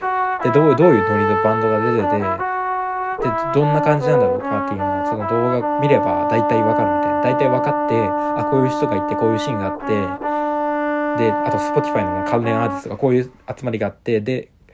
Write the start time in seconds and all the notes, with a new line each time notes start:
0.01 F#4
0.40 E4
0.80 A4
2.00 D4
2.21 E4
2.39 F#4
3.21 E4
3.59 D4
3.99 B3
4.39 C#4
4.77 D4
5.20 E4
5.59 D4
9.80 C#4
10.22 D4
12.43 C#4